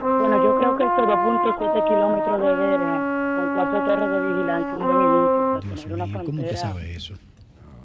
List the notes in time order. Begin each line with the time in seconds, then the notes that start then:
0.00 C4
0.79 F4
1.58 D#4
2.39 C#4
4.81 C4